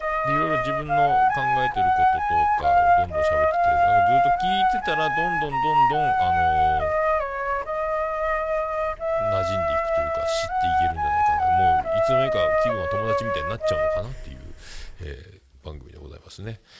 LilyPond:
\new Staff \with { instrumentName = "flute" } { \time 4/4 \tempo 4 = 137 dis''2 f''8 fis''8 gis''4 | fis''4 gis''4 f''4 dis''4 | f''2 fis''4 gis''4~ | gis''8 ais''4 fis''2 dis''8~ |
dis''8 cis''4 dis''2~ dis''8~ | dis''8 e''2.~ e''8 | fis''4 gis''4 fis''4 e''4 | dis''4 cis''2 dis''4 | }